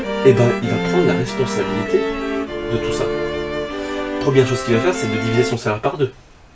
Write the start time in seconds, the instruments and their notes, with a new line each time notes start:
0.00 cello G3, viola A#3, violin A#4 D5
0.32 violin G4 E5
0.62 cello F3, viola C4, violin A4 F5
1.23 cello G3, viola A#3, violin A#4 E5
1.57 viola D4
1.85 cello A3, viola C#4, violin A4
2.19 violin G4
2.46 cello D3, viola A3, violin F4 D5
3.68 cello B3, viola D4, violin G4
4.31 viola C4, cello C4, violin E5
4.90 cello A3, violin A4 F5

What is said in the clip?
et ben, il va prendre la responsabilité de tout ça. Première chose qu'il va faire, c'est de diviser son salaire par deux.